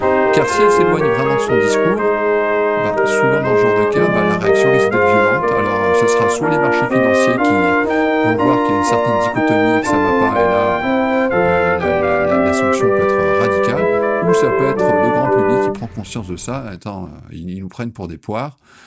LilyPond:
<<
  \new Staff \with { instrumentName = "trumpet" } { \time 4/4 \tempo 4 = 122 c''2 cis''4 dis''8 cis''8 | c''2 ais'4 c''4 | d''4 dis''4 f''4 d''4~ | d''4 ais'4 dis''4 f''4 |
g''4 ais''2 g''4 | a''4 g''2 f''4 | g''8 f''8 e''4 d''2 | e''8 d''8 c''4 d''4 b'4 | }
  \new Staff \with { instrumentName = "horn" } { \time 4/4 g'4 gis'4 ais'4 dis'4 | gis'2 ais'4 gis'4~ | gis'4 g'4 c''4 ais'4~ | ais'4 f'4 c''4 ais'4~ |
ais'2 d''4 ais'4 | a'4 d''4 c''2 | d''4. c''8 b'2~ | b'4 a'2 g'4 | }
  \new Staff \with { instrumentName = "trombone" } { \time 4/4 dis'4 f'4 g'8 gis'8 ais'4 | dis'1 | gis4 ais4 f'2~ | f'4 d'4 g'4 f'4 |
dis'4 f'2 dis'4 | f'2 e'4 a'4 | g'1 | e'2 d'2 | }
  \new Staff \with { instrumentName = "tuba" } { \time 4/4 c'8 ais8 gis8 f8 ais8 gis8 g4 | gis2 g4 gis4 | f4 g4 gis4 ais4~ | ais2 c'4 d'4 |
dis'4 d'4 ais4 dis'4 | d'8 c'8 ais4 c'4 f4 | b4 c'4 g2 | gis4 a8 g8 fis4 g4 | }
>>